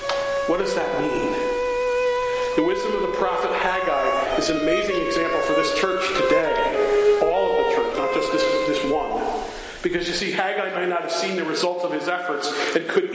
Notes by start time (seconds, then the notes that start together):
0.00 C#5
0.61 B4
3.66 C#5
4.30 D#5
4.89 C#5
6.14 C5
6.43 A#4
6.73 G#4
7.33 A#4
7.93 C5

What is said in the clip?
What does that mean? The wisdom of the prophet Haggai is an amazing example for this church today. All of the church, not just this, this one. Because you see, Haggai might not have seen the results of his efforts and could